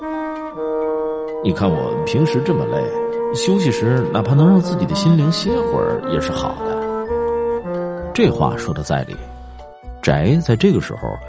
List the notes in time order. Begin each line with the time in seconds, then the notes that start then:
0.00 D#4
0.54 D#3
1.60 A#3
4.34 D#3
4.62 F3
4.88 G3
5.18 G#3
5.45 A#3
6.00 C4
6.58 A3
7.06 A#3
7.63 F3
8.16 A#2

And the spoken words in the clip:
你看我平时这么累，休息时哪怕能让自己的心灵歇会儿也是好的。这话说的在理，宅在这个时候